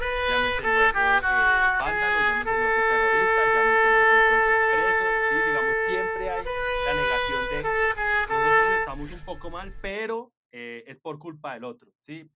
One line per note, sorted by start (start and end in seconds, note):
0.00 0.61 B4
0.62 0.93 A4
0.93 1.21 G4
1.21 1.83 F#4
1.84 2.45 G#4
2.45 6.43 A4
6.45 7.63 B4
7.63 7.94 A4
7.96 8.27 G#4
8.28 8.90 A4